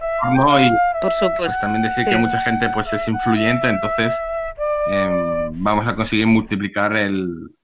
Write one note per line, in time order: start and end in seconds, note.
0.00 0.22 E5
0.22 0.34 F5
0.34 0.46 G5
0.47 0.93 F5
0.93 1.41 E5
1.42 2.85 F#5
2.85 3.09 E5
3.12 3.34 F#5
3.34 4.54 E5
4.57 5.53 D5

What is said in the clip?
¿no? y por supuesto. Pues también decir que mucha gente pues es influyente, entonces em, vamos a conseguir multiplicar el,